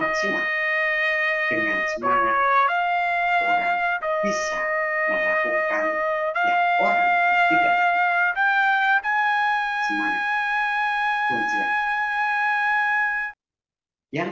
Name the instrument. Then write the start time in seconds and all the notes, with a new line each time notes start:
trumpet
0.00 D#5
2.02 C#5
2.68 F5
4.02 D#5
6.34 F5
8.35 G5
9.02 G#5